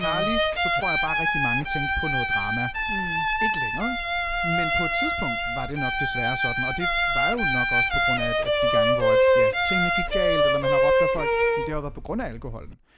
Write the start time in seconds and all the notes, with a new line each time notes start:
0.00 D#5
0.56 F5
0.81 G5
1.07 G#5
1.65 G5
2.74 A5
3.79 F5
5.75 G5
6.79 F5
7.37 G5
7.90 F5
8.17 D#5
8.45 D5
9.00 C5
9.53 F5
10.10 D5
10.61 C5
11.18 A#4